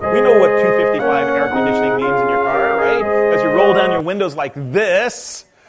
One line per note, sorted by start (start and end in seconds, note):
0.00 1.00 G#3
0.00 0.99 G#4
0.00 0.99 C5
0.00 0.99 D#5
0.99 1.50 A#3
0.99 1.49 C#4
0.99 1.49 C#5
0.99 1.99 F#5
1.52 2.01 C4
1.52 2.01 D#4
1.52 2.50 G#4
2.00 2.99 C#4
2.00 2.51 F4
2.00 2.99 F5
2.50 2.77 G4
2.50 3.00 A#4
2.78 3.53 G#4
2.99 3.99 G#3
2.99 4.00 C5
2.99 3.99 D#5
3.54 4.00 F#4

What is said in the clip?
We know what 255 air conditioning means in your car, right? As you roll down your windows like this,